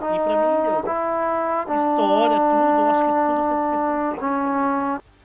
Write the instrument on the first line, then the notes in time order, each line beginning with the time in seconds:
trombone
0.00 D#4
0.86 E4
1.67 D4
4.20 C#4